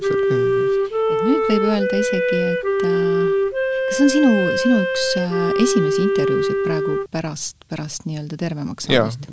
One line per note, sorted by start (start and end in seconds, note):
0.00 0.88 G4
0.89 1.77 A4
1.77 2.63 B4
2.63 3.51 G4
3.51 5.27 C5
5.29 7.06 G4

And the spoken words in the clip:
täpselt nii, just. et nüüd võib öelda isegi, et äh, kas see on sinu, sinu üks äh, esimesi intervjuusid praegu pärast, pärast nii-öelda tervemaks saamist?